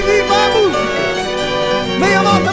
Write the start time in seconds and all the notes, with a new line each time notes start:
0.00 B3 F#4 B4 D5
0.61 A#3 C#5 F#5
1.23 B3 B4 D5
1.84 F#3 A#4 C#5
2.30 E4